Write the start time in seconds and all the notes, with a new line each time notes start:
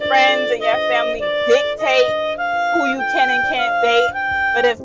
0.00 D5
0.59 D#5
1.19 D5
1.77 D#5
2.37 F5
2.97 G5
3.56 F5
4.12 G5